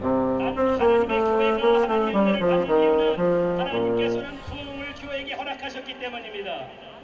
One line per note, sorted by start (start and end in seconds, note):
0.00 0.53 C3
0.55 0.79 C4
0.79 1.05 A#3
1.07 1.60 A3
1.61 1.87 A#3
1.87 2.12 A3
2.12 2.38 G3
2.39 2.66 F3
2.66 3.16 D#3
3.16 3.69 F3
3.70 4.23 A#2